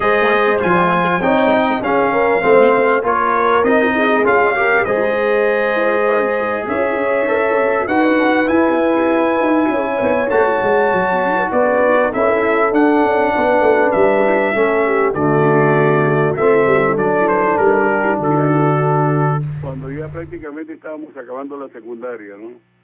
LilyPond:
<<
  \new Staff \with { instrumentName = "trumpet" } { \time 4/4 \tempo 4 = 99 dis''4 gis''4 g''4 f''4~ | f''4 cis''4 dis''4 f''4 | dis''2. e''4~ | e''4 fis''4 gis''2~ |
gis''4 a''2 d''4 | e''4 fis''2 e''4~ | e''4 d''2 e''4 | d''8 c''8 ais'4 a'2 | }
  \new Staff \with { instrumentName = "horn" } { \time 4/4 c''2 cis''8 dis''8 gis'8 ais'8 | c''4 ais'4. gis'4 ais'8 | c''2. cis''4~ | cis''4 b'2. |
cis''2. b'4 | a'2 b'2 | a'8 g'8 fis'2 a'4~ | a'4. g'8 fis'2 | }
  \new Staff \with { instrumentName = "trombone" } { \time 4/4 gis'4 f'4 dis'4 cis'4 | c'4 f'4 dis'4 f'8 g'8 | gis'1 | a'4 fis'4 e'2~ |
e'4 fis'2. | e'4 d'2. | cis'4 a2 c'4 | d'1 | }
  \new Staff \with { instrumentName = "tuba" } { \time 4/4 gis4 f4 c'4 cis'4 | a4 ais4 c'4 cis'4 | gis2. cis'4~ | cis'4 dis'4 e'4. dis'8 |
cis'8 b8 a8 gis8 fis4 b4 | cis'4 d'8 cis'8 b8 a8 g4 | a4 d2 a8 g8 | fis4 g4 d2 | }
>>